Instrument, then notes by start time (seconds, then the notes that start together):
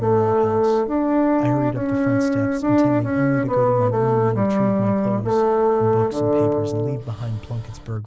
bassoon
0.00 A3
0.87 D4
1.74 C#4
2.61 D4
3.03 C#4
3.47 B3
3.91 A3
4.34 G3
5.24 A3
6.10 D3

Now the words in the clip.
Moreau house. I hurried up the front steps, intending only to go to my room, retrieve my clothes and books and papers, and leave behind Plunkettsburg